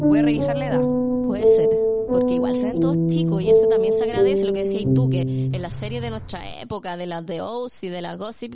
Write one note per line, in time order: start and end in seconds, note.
0.00 0.34 D4
0.37 0.70 C#4
0.70 1.38 B3
1.39 2.08 A3
2.08 2.73 B3
2.73 3.41 E3
3.44 4.12 A3
4.15 4.83 G3
4.84 5.52 C3